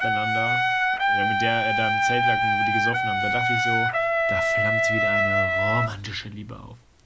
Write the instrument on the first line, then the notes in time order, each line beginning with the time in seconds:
trumpet
0.00 F#5
0.99 G5
2.93 F#5
3.93 E5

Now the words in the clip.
Fernanda. Ja, mit der er da im Zelt lag, wo die gesoffen haben. Da dachte ich so, da flammt wieder eine romantische Liebe auf.